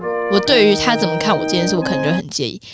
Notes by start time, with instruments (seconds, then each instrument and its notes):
0.00 tuba A#3, trombone F4, horn A#4, trumpet D5
0.44 tuba D#3, trombone D#4, trumpet G5
1.33 tuba D#4
1.56 tuba D4
1.77 tuba C4, horn C5, trumpet G#5